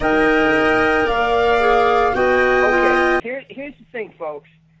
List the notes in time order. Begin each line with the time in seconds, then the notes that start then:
0.00 D#4 A#4 D#5 G5
1.05 A#3 D5 F5
1.59 G#4
2.13 B3 F#4 D#5 G5
2.68 F4